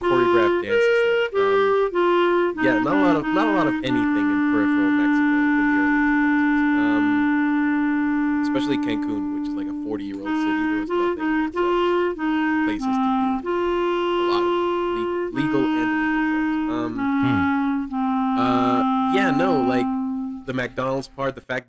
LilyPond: \new Staff \with { instrumentName = "clarinet" } { \time 4/4 \tempo 4 = 94 f'4 ais'4 g'4 f'4 | dis'8 d'8 dis'4 d'2~ | d'1~ | d'1 |
dis'4 f'8 dis'8 f'4 dis'4 | c'4 f'2. | dis'2~ dis'8 cis'4. | c'1 | }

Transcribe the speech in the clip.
choreographed dances there. Um, yeah, not a lot of not a lot of anything in peripheral Mexico in the early 2000s. Um, especially Cancun, which is like a 40 year old city, there was nothing except places to do a lot of legal, legal and illegal drugs. Um, hmm. uh, yeah, no, like the McDonald's part, the fact